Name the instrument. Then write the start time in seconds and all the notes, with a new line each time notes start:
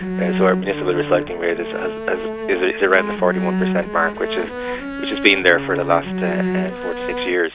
cello
0.00 F#3
0.64 D3
1.27 A3
2.86 G#3
3.18 F#3
3.84 G#3
4.15 A3
4.48 B3
4.78 C#4
5.42 C#3
6.04 F#3
6.68 B3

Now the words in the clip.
Uh, so our municipal recycling rate is has, has, is, is around the forty one percent mark, which is which has been there for the last uh, uh, four to six years.